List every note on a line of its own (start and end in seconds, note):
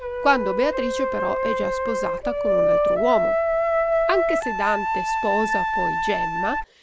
0.00 0.71 B4
0.71 2.20 C5
2.22 2.96 D5
2.96 4.40 E5
4.40 6.62 A5